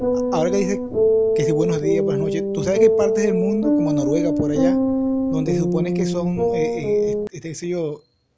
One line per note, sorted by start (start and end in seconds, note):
0.00 0.91 B3
0.93 1.81 A3
1.81 2.72 G3
2.73 3.62 A3
3.62 4.52 D4
4.55 5.45 C4
5.45 6.36 F3
6.36 6.82 A#3
6.82 7.27 G#3